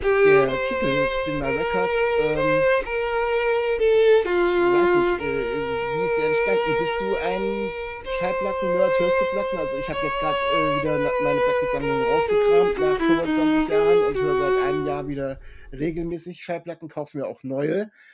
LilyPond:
\new Staff \with { instrumentName = "violin" } { \time 4/4 \tempo 4 = 127 g'4 c''2 ais'4~ | ais'4 c''4 ais'2 | a'4 f'2 ais'4~ | ais'1~ |
ais'4 c''2.~ | c''4 cis''2 b'4~ | b'4 ais'4 gis'4 fis'8 e'8 | dis'4 gis'4 fis'2 | }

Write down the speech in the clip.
der Titel Spin My Records, ähm, ich weiß nicht, äh, wie ist der entstanden? Bist du ein Schallplatten-Nerd? Hörst du Platten? Also ich habe jetzt gerade äh, wieder meine Plattensammlung rausgekramt nach 25 Jahren und höre seit einem Jahr wieder regelmäßig Schallplatten, kaufe mir auch neue.